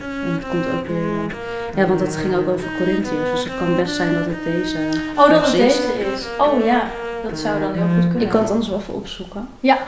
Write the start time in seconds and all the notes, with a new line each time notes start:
0.00 C#4
0.41 C4
0.87 G#3
1.32 A#3
1.73 D#3
2.61 D#4
3.03 B3
3.48 C4
3.85 D4
4.32 D#4
5.16 D4
5.38 C4
5.58 B3
6.02 C4
6.21 A#3
6.46 A3
6.86 A#3
7.31 D#3
7.74 F3
8.15 A#2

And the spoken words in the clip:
En dat komt ook weer... ja, want dat ging ook over Corinthiërs. Dus het kan best zijn dat het deze Oh, dat het is. deze is. Oh ja, dat zou dan heel goed kunnen. Ik kan het anders wel even opzoeken. Ja.